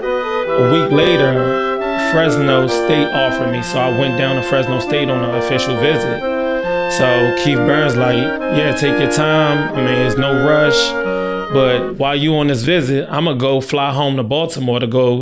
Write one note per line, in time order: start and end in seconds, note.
0.00 0.45 B3
0.00 0.22 F#4
0.00 0.89 B4
0.00 0.46 D#5
0.22 0.43 A4
0.43 0.89 E3
0.43 1.98 G4
0.43 0.89 E5
0.89 1.34 B3
0.89 1.32 D5
0.89 1.33 G5
1.32 1.79 C4
1.32 1.75 C5
1.32 1.79 E5
1.75 2.23 C#4
1.75 2.19 E5
1.75 2.22 A5
1.99 2.21 E4
2.19 2.44 D4
2.19 3.11 F4
2.19 2.63 A4
2.19 2.66 F5
2.44 2.66 C4
2.66 3.11 A#3
2.66 3.09 D5
2.66 3.51 G5
3.09 3.53 C4
3.09 3.55 E4
3.09 4.86 C5
3.51 4.42 F3
3.51 6.20 F4
3.51 5.28 A5
4.44 4.65 F4
4.65 4.86 E4
4.86 5.07 D4
4.86 6.20 D5
5.07 5.29 C4
5.30 5.52 A#3
5.30 6.62 G5
5.52 5.74 C4
5.74 6.19 A#3
6.19 6.62 C4
6.19 6.64 E4
6.19 7.51 C5
6.62 7.07 F3
6.62 7.96 F4
6.62 7.49 A5
7.07 7.51 F4
7.49 7.94 D4
7.49 8.38 A#4
7.49 7.93 F5
7.94 8.38 C#4
7.94 8.84 D#4
7.94 8.39 G5
8.38 8.82 C4
8.38 8.81 C5
8.38 9.28 G#5
8.81 9.28 D4
8.81 9.28 F4
8.81 9.70 A#4
9.28 10.15 D#4
9.28 9.73 D#4
9.28 9.72 G5
9.72 10.16 C4
9.72 10.60 G#4
9.72 10.16 G#5
10.15 11.48 C#4
10.15 10.60 C#4
10.15 11.04 F5
10.60 11.03 A#3
10.60 11.47 A#4
11.03 11.47 F#3
11.03 11.92 D#5
11.47 11.92 G#3
11.47 11.93 C4
11.47 11.69 G#4
11.70 11.92 F#4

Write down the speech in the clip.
a week later, Fresno State offered me, so I went down to Fresno State on an official visit. So Keith Burns like, yeah, take your time. I mean, it's no rush. But while you on this visit, I'm gonna go fly home to Baltimore to go